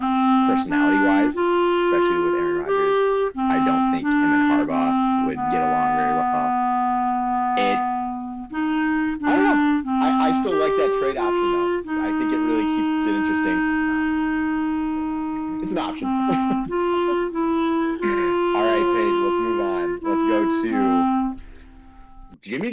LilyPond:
\new Staff \with { instrumentName = "clarinet" } { \time 4/4 \tempo 4 = 90 c'4 d'4 f'2 | g'4 c'4 d'4 c'4 | b1~ | b8. dis'4 d'4 c'4 g'16~ |
g'8. f'4 dis'2~ dis'16~ | dis'1 | c'4 f'4 e'4 f'4~ | f'2 e'4 c'4 | }